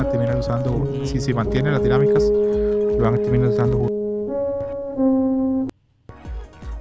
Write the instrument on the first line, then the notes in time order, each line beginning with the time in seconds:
tuba
0.00 C#4
0.74 C#3
1.45 G#3
4.27 C#4
4.96 C4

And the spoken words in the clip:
a terminar usando, si se mantiene las dinámicas, lo van a terminar usando